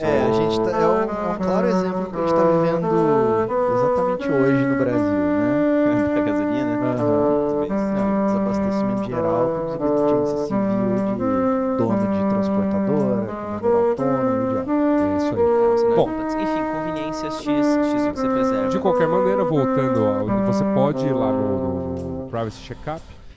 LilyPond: \new Staff \with { instrumentName = "bassoon" } { \time 4/4 \tempo 4 = 86 a,4 a8 gis8 fis4 e4 | a4 b4 cis'4 d'4~ | d'2 d4 g4~ | g4 e4 d4 g4 |
c'4 g2 gis8 ais8 | c'4 d'4 ais4 dis'4~ | dis'4 d'4 c'4 b4 | c'4 g4 c2 | }